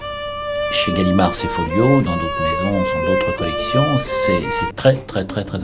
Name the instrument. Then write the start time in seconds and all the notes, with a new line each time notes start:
violin
0.00 D5
1.37 A#4
1.69 C5
2.05 C#5
2.72 C5
3.37 D5
4.07 C5
4.41 A#4